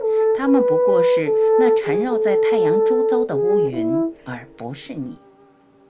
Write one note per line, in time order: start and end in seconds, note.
0.00 0.42 A4
0.42 1.24 B4
1.24 1.84 A4
1.84 2.05 G#4
2.08 3.30 A4
3.30 3.71 G#4
3.72 4.14 E4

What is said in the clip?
他们不过是那缠绕在太阳周遭的乌云，而不是你。